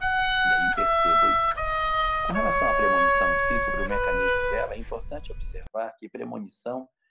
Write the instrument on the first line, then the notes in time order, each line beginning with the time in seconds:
oboe
0.00 F#5
0.76 E5
1.56 D#5
2.33 C#5
3.89 B4